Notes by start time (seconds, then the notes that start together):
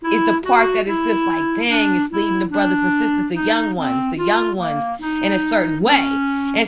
0.02 E4
0.42 F#4
0.85 E4
1.67 D4
2.09 E4
2.49 D4
3.32 D#4
3.76 C4
4.16 F4
4.57 A#3
4.99 D#4
5.83 C#4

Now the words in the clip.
is the part that is just like, dang, it's leading the brothers and sisters, the young ones, the young ones in a certain way. And